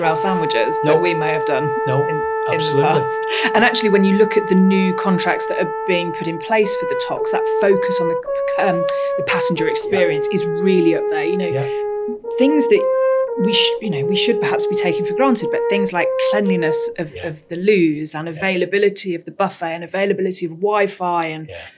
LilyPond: \new Staff \with { instrumentName = "horn" } { \time 4/4 \tempo 4 = 113 a'1~ | a'1~ | a'1~ | a'8 b'4 a'4 b'4 cis''8~ |
cis''4. b'8 a'8 gis'4.~ | gis'2. ais'4 | c''4 ais'4 gis'2~ | gis'4 ais'4 c''4 ais'4 | }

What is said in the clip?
rail sandwiches that Nope. we may have done No, in, in absolutely. the past. And actually, when you look at the new contracts that are being put in place for the TOCs, that focus on the um, the passenger experience is really up there. You know, Yeah. things that we sh- you know we should perhaps be taking for granted, but things like cleanliness of, Yeah. of the loos and availability of the buffet and availability of Wi-Fi and Yeah.